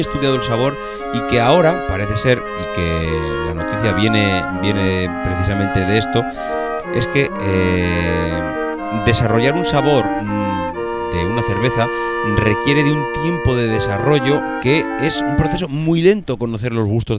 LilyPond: <<
  \new Staff \with { instrumentName = "flute" } { \time 4/4 \tempo 4 = 123 dis''2 f''2 | dis''2~ dis''16 cis''4 dis''8.~ | dis''16 f''4 dis''2 f''8.~ | f''4 dis''4 cis''2 |
c''8 d''8 dis''4 f''2 | g''4 a''4 ais''2~ | ais''1 | g''2 a''8 g''8 f''8 g''8 | }
  \new Staff \with { instrumentName = "oboe" } { \time 4/4 c''2 cis''2~ | cis''4 c''4~ c''16 ais'4 gis'8 fis'16~ | fis'16 f'4 ais'4 gis'4.~ gis'16~ | gis'4 g'4 gis'4 ais'4 |
gis'4 g'4 c''4 ais'4~ | ais'4 c''4 d''2~ | d''1~ | d''4 c''8 ais'8 a'2 | }
  \new Staff \with { instrumentName = "clarinet" } { \time 4/4 gis'1~ | gis'2~ gis'16 f'4 dis'8.~ | dis'16 cis'2 c'4 cis'8.~ | cis'16 c'8. ais4 f'4 dis'4~ |
dis'2. d'4 | dis'2 f'2~ | f'1 | g'8 f'8 dis'4 e'4 d'4 | }
  \new Staff \with { instrumentName = "bassoon" } { \time 4/4 gis2 cis'4 cis4~ | cis16 gis2 ais4 c'8.~ | c'16 cis'4 fis4 gis4 cis8.~ | cis4~ cis16 dis8. f4 g4 |
gis8 ais8 c'8 ais8 gis4 ais4 | dis'8 d'8 c'4 ais2~ | ais1 | b4 c'4 cis'4 d'4 | }
>>